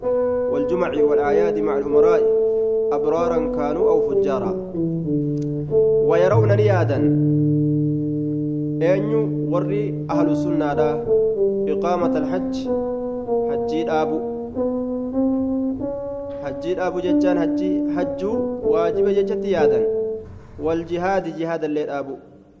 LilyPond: \new Staff \with { instrumentName = "tuba" } { \time 4/4 \tempo 4 = 95 b4. a8 gis4 a4~ | a4 b4 a8 g8 fis8 e8 | d4 a4 a,4 d4~ | d1 |
d'4 ais8 a8 g4 c'4 | b4 ais2 b4 | c'4 cis'2 d'4~ | d'8 cis'8 b8 a8 g4 a4 | }